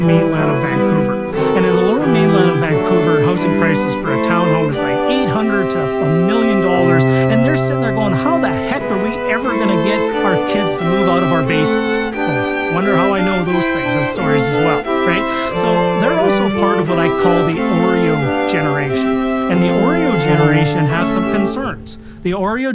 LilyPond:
<<
  \new Staff \with { instrumentName = "violin" } { \time 4/4 \tempo 4 = 89 b'2 a'4 g'4 | a'4 b'4 c''4 d''4 | e''1~ | e''2 c''4 d''4 |
e''4 fis''4 g''4 e''8 f''8 | g''4 f''4 e''4 d''4~ | d''4 e''4 f''2 | e''4 f''2 e''4 | }
  \new Staff \with { instrumentName = "violin" } { \time 4/4 e'2 fis'4 e'4 | d'2 a'4 g'4~ | g'1~ | g'8 a'8 b'4 a'4. g'8~ |
g'4 a'4 g'2 | c''4 a'4 g'8 c''4. | b'8 a'8 g'4 a'4 g'4~ | g'4 a'2~ a'8 g'8 | }
  \new Staff \with { instrumentName = "saxophone" } { \time 4/4 g8 a8 b4 c'8 b4. | a4 e'8 b8 e'4 d'4 | c'1~ | c'4 b4 e'4 d'4 |
c'2 d'4 c'8 d'8 | e'8 d'8 c'8 d'8 e'4 a'4 | g'8 f'8 e'8 d'8 c'4 d'4 | c'2 d'4 cis'4 | }
  \new Staff \with { instrumentName = "double bass" } { \time 4/4 e8 fis8 g4 dis4 e4 | fis4 g4 a4 b4 | c'2 c2 | c'4 gis4 a4 b4 |
c'4 a4 b4 c'8 d'8 | e'4 a8 b8 c'4 f4 | g4 c'8 b8 a4 b4 | c'4 f4 d4 a4 | }
>>